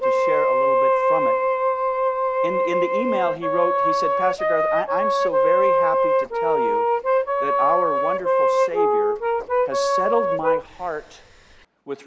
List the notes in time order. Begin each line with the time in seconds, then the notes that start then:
0.00 C5
3.39 C#5
4.38 D#5
4.84 C#5
5.30 C5
6.29 A#4
7.02 C5
7.24 C#5
8.23 C5
8.70 G#4
9.19 A#4
9.47 B4
9.68 C#5
10.40 B4